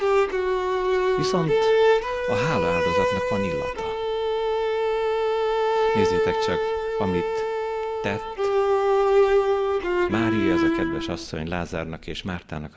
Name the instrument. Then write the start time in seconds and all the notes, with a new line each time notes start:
violin
0.00 G4
0.31 F#4
1.47 A4
2.01 B4
3.75 A4
8.36 G4
9.83 F4
10.10 E4